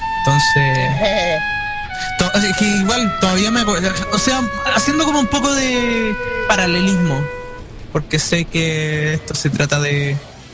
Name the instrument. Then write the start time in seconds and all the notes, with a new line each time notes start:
oboe
0.00 A5
0.96 G#5
1.89 F#5
2.84 E5
3.34 D#5
3.83 C#5
5.71 B4